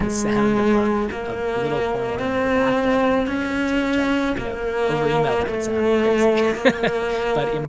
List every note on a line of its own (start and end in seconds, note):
0.00 1.09 G#3
1.11 2.19 A#3
2.19 3.27 C4
3.27 4.36 C#4
4.37 5.46 A#3
5.46 6.55 A3
6.55 7.64 A#3